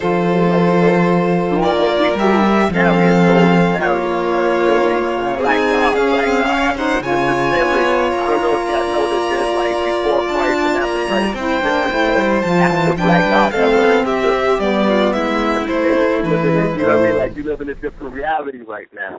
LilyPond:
<<
  \new Staff \with { instrumentName = "violin" } { \time 4/4 \tempo 4 = 111 c''2. d''4 | e''4 f''2 cis''4~ | cis''2 gis''4 f''4~ | f''8 fis''8 gis''2 ais''4~ |
ais''2. a''4 | ais''4 g''2 a''4 | g''4 f''4 e''4 d''4 | e''4 c''4 b'4 c''4 | }
  \new Staff \with { instrumentName = "violin" } { \time 4/4 a'2. ais'4~ | ais'4 a'2 f'4~ | f'2 gis'2 | cis''8 c''8 cis''2. |
d''1~ | d''4 c''2. | b'4 a'4 g'4. f'8 | e'1 | }
  \new Staff \with { instrumentName = "saxophone" } { \time 4/4 f'1 | g'4 c'2 ais4~ | ais2 dis'4 cis'8 c'8 | cis'8 dis'8 f'2.~ |
f'1~ | f'4 e'8 d'8 e'4 f'4 | d'4 c'2 b4~ | b4 a4. gis8 a4 | }
  \new Staff \with { instrumentName = "cello" } { \time 4/4 f2. ais4 | g4 f2 ais4~ | ais2 c'4 cis'4~ | cis'4 cis4 b4 ais4~ |
ais2. d'4 | ais8 g8 c'8 ais8 a8 g8 f8 e8 | f8 g8 a8 b8 c'4 g4 | gis4 a4 e4 a,4 | }
>>